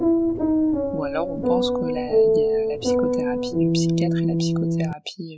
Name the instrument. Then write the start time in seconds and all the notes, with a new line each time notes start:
tuba
0.00 E4
0.39 D#4
0.72 C#4
1.43 B3
2.10 A3
2.84 B3
3.52 E3